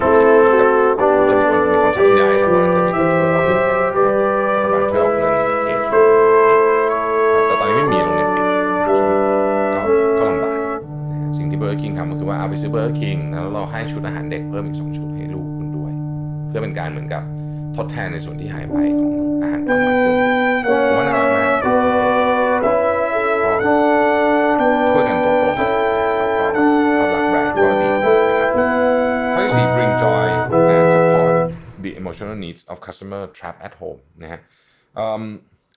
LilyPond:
<<
  \new Staff \with { instrumentName = "trumpet" } { \time 4/4 \tempo 4 = 61 a'4 d''2 e''4 | d''4 e''4 c''4 cis''4 | d''4 e''2 fis''4~ | fis''1~ |
fis''1 | g''4 fis''8 e''8 d''4 e''4 | fis''4 g''2 fis''4 | g''4 fis''2 e''4 | }
  \new Staff \with { instrumentName = "horn" } { \time 4/4 e'8 fis'8 g'8 a'8 b'4 c''4 | b'2 a'2~ | a'4 b'4 a'2~ | a'1~ |
a'1 | b'4 cis''4 b'4. a'8~ | a'4 b'4 a'2 | b'2~ b'8 a'8 gis'4 | }
  \new Staff \with { instrumentName = "trombone" } { \time 4/4 c'4 d'4 g'2~ | g'4 e'2. | d'2 cis'4 d'4~ | d'1~ |
d'1~ | d'4 cis'4 fis'4 e'4 | d'2 e'4 d'4~ | d'8 e'4. dis'4 b4 | }
  \new Staff \with { instrumentName = "tuba" } { \time 4/4 a4 b4 g8 f8 e8 fis8 | g4 gis4 a2 | fis4 g4 a4 d4~ | d1~ |
d2. d'4 | b4 ais4 b4 cis'4 | d'4 b4 cis'4 d'4 | g8 a8 b4 b,4 e4 | }
>>